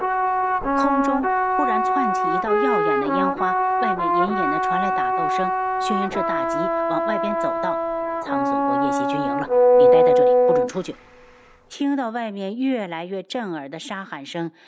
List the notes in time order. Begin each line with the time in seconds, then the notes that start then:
0.00 F#4
0.63 C#4
1.22 F#4
2.47 G#4
3.06 C#4
3.37 F#4
3.97 F4
4.28 F#4
6.13 E4
8.26 C#4
9.47 B3